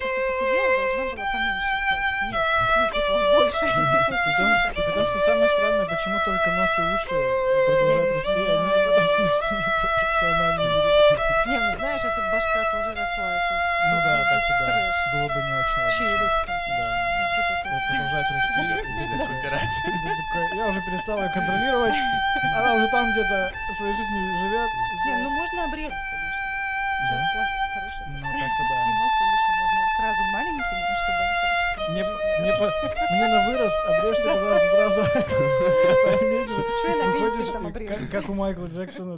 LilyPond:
\new Staff \with { instrumentName = "violin" } { \time 4/4 \tempo 4 = 51 c''4 g''4 e''8 d''8 e''8 f''8 | d''4 e''4 c''4 d''4 | e''4 d''8 e''16 f''16 e''4 f''4~ | f''4 e''4 f''4 g''4 |
a''2 g''2 | a''2 g''2 | a''2 f''4 dis''4 | f''8 dis''8 d''4 c''4 ais'4 | }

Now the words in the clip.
как-то похудела, должна была поменьше стать. Нет. Ну, типа, он больше. Такой, почему что, так? при том, что самое странное, почему только нос и уши продолжают расти, они же знаю. потом становятся непропорциональными. Не, ну знаешь, если бы башка тоже росла, это Ну да, так-то да. трэш. Было бы не очень логично. Челюсть там, знаешь. Да, ну, да. Типа тоже. Продолжать расти. Я уже перестал ее контролировать. Она уже там где-то своей жизнью живет. Не, ну можно обрезать, конечно. Сейчас Да? пластик хороший. Ну, тоже. так-то да. И нос, и уши можно сразу маленькими, чтобы они, короче, к концу Мне, жизни мне, по- мне на вырост обрежьте, пожалуйста, сразу поменьше. Чё я на пенсию там обрежу? Как, у Майкла Джексона